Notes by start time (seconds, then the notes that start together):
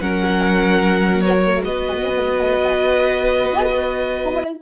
0.00 F#3 C#4 A#4 F#5
1.21 F#4 C#5
1.64 B3 B4 D#5